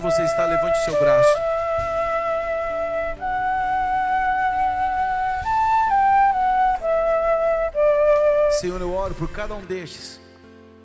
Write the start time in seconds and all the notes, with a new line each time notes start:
0.00 E5
0.92 D5
1.34 E5
3.18 F#5
5.44 A5
5.89 G5
6.32 F#5
6.80 E5
7.73 D5